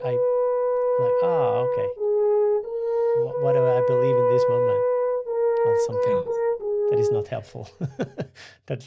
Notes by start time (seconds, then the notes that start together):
0.00 B4
1.97 G#4
2.63 A#4
3.29 B4
5.26 A#4
5.91 B4
6.26 A#4
6.60 G#4